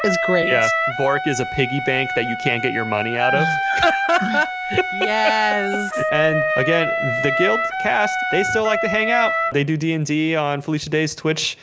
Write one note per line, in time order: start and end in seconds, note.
0.00 0.90 E5
0.90 3.17 F#5
3.18 4.09 G5
4.09 5.90 F#5
5.91 6.79 D#5
6.79 7.70 E5
7.70 8.61 F#5
8.64 9.52 E5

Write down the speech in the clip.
It's great. Yeah, Vork is a piggy bank that you can't get your money out of. yes. And again, the guild cast, they still like to hang out. They do D&D on Felicia Day's Twitch.